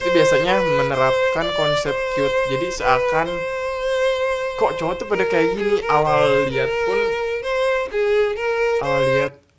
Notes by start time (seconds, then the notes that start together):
0.00 C5
0.45 B4
0.92 C5
1.41 D5
1.85 C5
2.79 B4
3.25 C5
5.10 A#4
5.58 G#4
5.81 A#4
6.05 C5
6.50 A#4
7.42 C5
7.91 G#4
8.36 A#4
8.83 C5